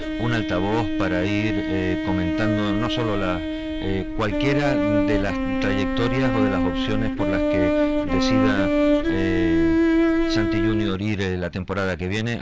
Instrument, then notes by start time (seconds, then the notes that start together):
viola
0.00 D#4
4.30 D4
5.26 C4
7.18 D4
8.07 C4
8.56 D4
9.03 E4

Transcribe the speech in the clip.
un altavoz para ir comentando no solo las cualquiera de las trayectorias o de las opciones por las que decida Santi Junior ir la temporada que viene.